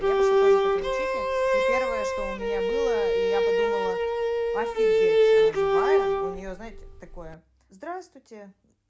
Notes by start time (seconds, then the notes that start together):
0.00 G4
0.82 C5
2.38 A#4
4.74 A4
5.54 G4